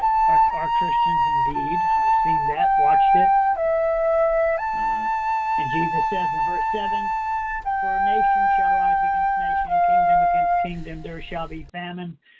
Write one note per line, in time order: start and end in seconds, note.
0.00 0.49 A5
0.49 1.51 A#5
1.53 2.55 A5
2.55 3.56 G5
3.56 4.57 E5
4.57 7.62 A5
7.64 9.67 G5
9.67 10.68 F5